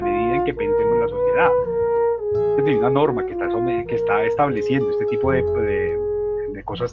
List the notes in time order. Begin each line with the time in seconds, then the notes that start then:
0.00 F4
0.57 A#4
1.11 B4
1.65 A#4
2.18 G#4
3.03 F#4
3.30 F4
3.85 A#4
4.42 G#4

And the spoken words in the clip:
medida en que pensemos en la sociedad. Es una norma que está, que está estableciendo este tipo de, cosas